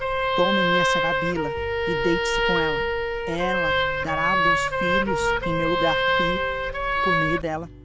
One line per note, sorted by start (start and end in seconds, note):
0.00 1.35 C5
1.35 3.37 A#4
3.38 4.06 C5
4.07 4.71 C#5
4.71 5.05 C5
5.06 5.39 A#4
5.41 6.73 C5
6.73 7.40 C#5